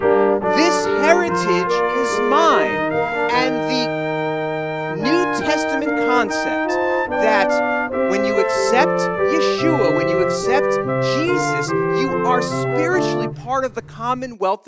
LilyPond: <<
  \new Staff \with { instrumentName = "trumpet" } { \time 4/4 \tempo 4 = 144 g'4 d''4 ais'4 c''4 | d''2 dis''4 f''4 | g''1 | gis''4 g''4 f''4 g''4 |
a''4 g''4 f''4 e''4~ | e''4 d''2 e''4~ | e''4 d''4 e''4 f''4 | c''4. d''8 e''4 d''4 | }
  \new Staff \with { instrumentName = "horn" } { \time 4/4 d'4 a'4. ais'4 a'8 | ais'1~ | ais'1~ | ais'1 |
c''4 d''2 c''4~ | c''2 b'4 c''4~ | c''4 b'4 c''4 ais'8 a'8 | g'4 a'4 g'4 f'4 | }
  \new Staff \with { instrumentName = "trombone" } { \time 4/4 ais4 d'2 f'4~ | f'2 dis'4. d'8 | dis'1 | f'4 dis'4 ais4 dis'4~ |
dis'4 d'2 g'4 | a'2 g'2~ | g'2. f'4 | g'4 c'4. b8 a4 | }
  \new Staff \with { instrumentName = "tuba" } { \time 4/4 g4 fis4 g4 f4 | ais4 gis4 g8 dis8 ais4 | dis1 | d'4 dis'4 d'4 dis'4 |
f'4 b2 c'4 | a8 g8 f4 g4 c8 d8 | e8 f8 g4 c4 d4 | e4 f4 c4 d4 | }
>>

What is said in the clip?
This heritage is mine. And the New Testament concept that when you accept Yeshua, when you accept Jesus, you are spiritually part of the commonwealth